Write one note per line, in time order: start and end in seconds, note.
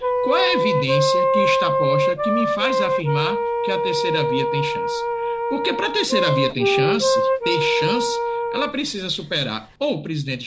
0.00 0.86 B4
0.86 2.16 C5
2.16 2.58 D5
2.58 3.02 C5
3.03 6.09 A#4
6.09 6.52 C5
6.55 6.98 G4
6.98 7.39 C5
7.39 8.70 A#4